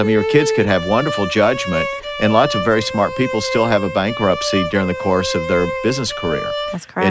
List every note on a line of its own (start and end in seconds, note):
0.01 0.67 A4
0.67 1.34 D5
1.34 2.01 C#5
2.03 2.69 D5
2.69 4.04 C5
4.06 4.72 D5
4.72 6.06 C5
6.08 6.75 D5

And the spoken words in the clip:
I mean, your kids could have wonderful judgment, and lots of very smart people still have a bankruptcy during the course of their business career. That's correct.